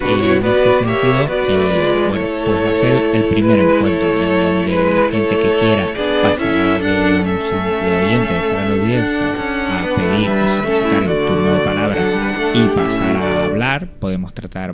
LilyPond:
<<
  \new Staff \with { instrumentName = "violin" } { \time 4/4 \tempo 4 = 141 b'8 cis''8 d''4 e''4 d''4~ | d''4 cis''2. | b'4 cis''2 b'4 | cis''2 d''4 e''4 |
fis''4 e''2.~ | e''4 fis''2. | e''2 d''2 | fis''2 e''4 d''4 | }
  \new Staff \with { instrumentName = "violin" } { \time 4/4 fis'4 b'4 cis''4 b'4~ | b'4 a'2. | b'4 a'2 b'4 | a'2 gis'4 a'4~ |
a'1~ | a'2. b'4~ | b'4 a'8 e'8 fis'2 | a'8. b'16 a'8 g'4 fis'4. | }
  \new Staff \with { instrumentName = "viola" } { \time 4/4 d'8 e'8 fis'4 g'4 fis'4 | f'4 e'2.~ | e'1~ | e'2 d'4 e'4 |
d'4 cis'2.~ | cis'4 d'2.~ | d'4 cis'4 a2 | d'2 cis'4 a4 | }
  \new Staff \with { instrumentName = "cello" } { \time 4/4 b,4 b4 ais4 b8 a8 | gis4 a2. | gis4 a2 gis4 | a2 b4 cis'4 |
d'4 a2.~ | a4 d'4 cis'4 b8 a8 | g4 a4 d2 | fis8 g8 a4 a,4 d4 | }
>>